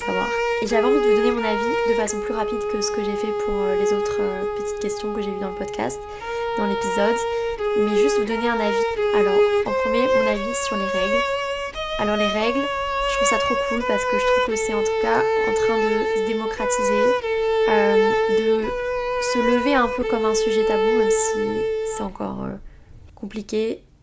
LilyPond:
\new Staff \with { instrumentName = "violin" } { \time 4/4 \tempo 4 = 87 ais'4 gis'4 ais'4 gis'4~ | gis'1~ | gis'4 ais'2 gis'4 | ais'4 gis'4 c''4 cis''4~ |
cis''4 dis''4 cis''2 | b'4 a'2. | b'4 a'2 b'4~ | b'4 a'2. | }